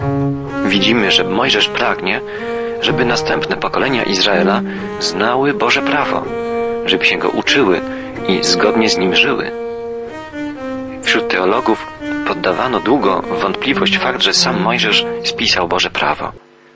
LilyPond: \new Staff \with { instrumentName = "double bass" } { \time 4/4 \tempo 4 = 125 cis4 cis'8 c'8 ais4 gis4~ | gis4 ais4 dis2 | dis'4 g4 gis2 | cis'8 c'8 ais2 dis'8 d'8 |
c'4 ais2.~ | ais4 dis'8 d'8 c'4 ais4 | dis'4 d'4 dis'4 c'8 ais8 | gis8 g8 fis4 f4 ais4 | }